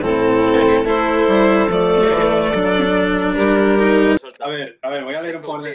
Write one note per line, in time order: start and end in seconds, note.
0.00 0.83 A2
0.00 0.84 C4
0.00 0.84 E4
0.00 0.87 A4
0.83 1.25 A3
0.83 1.68 E4
0.83 3.34 A4
0.83 1.70 C5
1.27 1.68 G3
1.68 2.09 F3
1.68 2.53 A3
1.68 3.34 D5
2.09 2.51 E3
2.53 3.37 F#3
2.53 3.78 D4
3.34 4.17 G3
3.34 4.17 G4
3.34 4.17 A#4
3.78 4.17 D#4